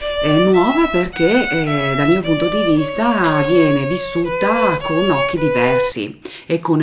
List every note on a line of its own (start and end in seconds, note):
0.01 0.53 D5
0.53 1.08 E5
1.12 1.66 F#5
1.66 2.21 E5
2.23 2.77 D5
2.77 4.24 C#5
4.24 4.79 B4
4.80 5.35 C#5
5.36 5.91 B4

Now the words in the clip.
È nuova perché dal mio punto di vista viene vissuta con occhi diversi e con